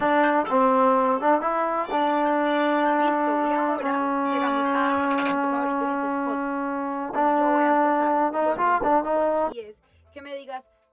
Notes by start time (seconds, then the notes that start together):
0.00 D4
0.49 C4
1.20 D4
1.41 E4
1.91 D4
3.80 C#4
7.14 D4
8.32 D#4
8.57 F4
8.83 D4
9.04 D#4